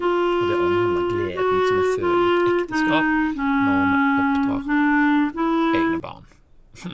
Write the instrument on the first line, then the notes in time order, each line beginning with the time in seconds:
clarinet
0.00 F4
1.33 F#4
1.98 F4
2.68 D#4
3.33 C#4
4.64 D4
5.34 E4